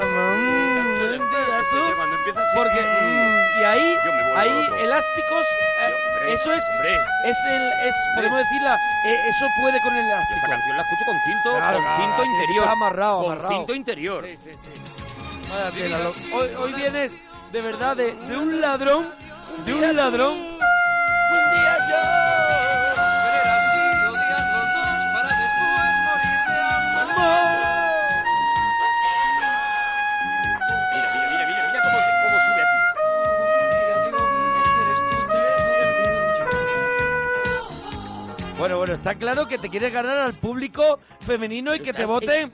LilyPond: \new Staff \with { instrumentName = "trumpet" } { \time 4/4 \tempo 4 = 51 b'4 cis''4 e''2 | dis''4. e''8 fis''4 gis''4~ | gis''2 ais''4 gis''4~ | gis''1~ |
gis''4. f''4 fis''4 f''8~ | f''8 fis''4 gis''4 fis''8 gis''4 | ais''4 gis''4 fis''4 f''4 | dis''4 cis''4 dis''4 b'4 | }